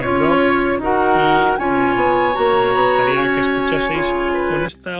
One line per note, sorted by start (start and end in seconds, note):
0.00 0.78 C#4
0.00 0.81 F4
0.00 0.78 C#5
0.00 0.80 C#5
0.78 1.56 D#4
0.78 1.59 F#4
0.78 1.59 A#4
0.78 1.57 F#5
1.57 1.95 C#4
1.57 2.33 F4
1.57 4.31 C#5
1.57 2.35 G#5
1.95 2.34 B3
2.33 2.74 A#3
2.33 3.88 F#4
2.33 3.13 A#5
2.74 3.12 B3
3.12 3.90 C#4
3.12 4.69 G#5
3.90 4.69 C#3
3.90 4.68 F4
4.33 4.69 B4